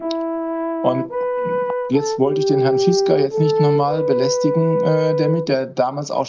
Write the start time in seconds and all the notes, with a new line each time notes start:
0.00 E4
1.09 B4
1.93 A4
2.21 G4
3.30 A4
3.87 B4